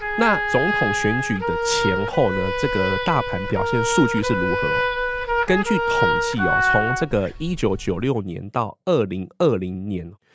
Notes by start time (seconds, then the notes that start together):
0.00 G#4
1.40 A#4
2.12 B4
3.55 A#4
4.22 B4
5.27 A#4
5.46 G#4
5.65 A#4
6.37 F#4